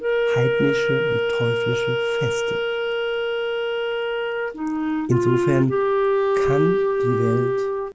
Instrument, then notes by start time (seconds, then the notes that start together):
clarinet
0.00 A#4
4.54 D#4
5.07 F4
5.68 G4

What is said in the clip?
heidnische und teuflische Feste. Insofern kann die Welt